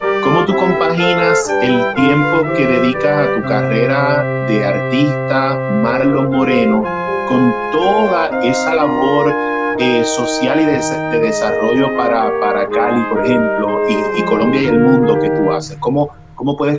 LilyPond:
<<
  \new Staff \with { instrumentName = "trumpet" } { \time 4/4 \tempo 4 = 123 d''4 e''4 f''4 g''4 | f''4 e''4 d''4 e''4~ | e''1~ | e''4 f''4 gis''2 |
g''4 f''4 ais''4 gis''4 | g''2. dis''4~ | dis''4 cis''4 c''4 ais'4 | c''2 ais'8. gis'16 g'4 | }
  \new Staff \with { instrumentName = "horn" } { \time 4/4 ais'8 a'8 g'4 c''4 b'4 | a'8 b'8 c''4 b'4 c''4~ | c''1~ | c''1 |
cis''4 c''4 ais'2~ | ais'2. gis'4~ | gis'4 ais'4 dis'2 | gis'4. g'8 f'4 dis'4 | }
  \new Staff \with { instrumentName = "trombone" } { \time 4/4 g'8 f'8 e'4 a'4 d'8 e'8 | f'4 g'2.~ | g'1~ | g'4 c'4 f'2~ |
f'4 dis'4 f'2 | dis'1~ | dis'8 f'8 g'4 gis'4 dis'4~ | dis'4 gis4 ais2 | }
  \new Staff \with { instrumentName = "tuba" } { \time 4/4 g4 c'8 b8 a4 g4 | d4 e8 f8 g4 c4~ | c1 | c'8 ais8 gis8 g8 f8 g8 gis4 |
ais4 c'4 d'2 | dis'2 dis4 gis8 ais8 | c'4 ais4 gis4 g4 | gis8 g8 f8 dis8 d4 dis4 | }
>>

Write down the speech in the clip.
¿Cómo tú compaginas el tiempo que dedicas a tu carrera de artista, Marlon Moreno, con toda esa labor eh, social y de, desarrollo para, Cali, por ejemplo, y, Colombia y el mundo que tú haces? ¿Cómo, cómo puedes